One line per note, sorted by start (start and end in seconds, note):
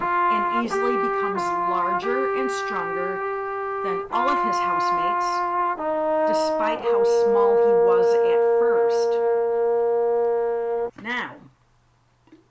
0.00 0.64 F4
0.70 1.35 G4
1.35 2.02 F4
2.02 4.07 G4
4.12 5.77 F4
5.77 6.80 D#4
6.81 10.90 A#3